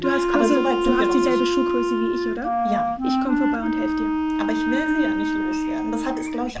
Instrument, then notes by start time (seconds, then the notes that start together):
clarinet
0.00 F4
2.39 A#3
2.97 C4
3.26 D4
3.58 D#4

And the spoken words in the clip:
Du hast, Größe, so du hast dieselbe nicht. Schuhgröße wie ich, oder? Ja, Ich komme vorbei und helfe dir. aber ich will sie ja nicht loswerden. Das hat, ist, glaube ich,